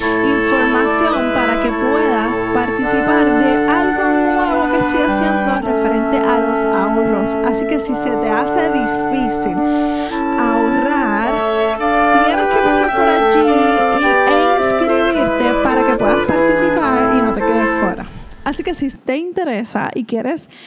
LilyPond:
<<
  \new Staff \with { instrumentName = "flute" } { \time 4/4 \tempo 4 = 107 cis''4. d''8 e''4 cis''4~ | cis''4 fis''2.~ | fis''4 g''4 e''2~ | e''2 fis''2~ |
fis''2 a''2 | e''4 f''4 g''2 | f''4 g''8 f''8 e''4. d''8 | c''8 d''8 b'4 a'4 c''4 | }
  \new Staff \with { instrumentName = "oboe" } { \time 4/4 a'2 b'4 a'4~ | a'1 | b'2 a'2~ | a'1~ |
a'1 | cis''4 d''4 b'4 e''4 | d''2~ d''8 c''8 b'4 | a'8 b'8 gis'4 e'4 a'4 | }
  \new Staff \with { instrumentName = "clarinet" } { \time 4/4 e'1~ | e'4 d'2.~ | d'2 cis'2~ | cis'2 d'2~ |
d'2 e'2 | a'2 g'4 a'4~ | a'4 g'4. a'8 e'4~ | e'8 f'8 e'8 d'8 c'4 e'4 | }
  \new Staff \with { instrumentName = "bassoon" } { \time 4/4 a,4 a4 gis4 a4 | a,4 d2 d'4 | b4 g4 a2~ | a2 d2~ |
d4 d'4 cis'2 | a4 d'4~ d'16 e'16 d'8 cis'8 a8 | d'8 c'8 b4 c'4 gis4 | a8 d8 e4 a,4 a4 | }
>>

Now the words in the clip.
información para que puedas participar de algo nuevo que estoy haciendo referente a los ahorros. Así que si se te hace difícil ahorrar, tienes que pasar por allí y, e inscribirte para que puedas participar y no te quedes fuera. Así que si te interesa y quieres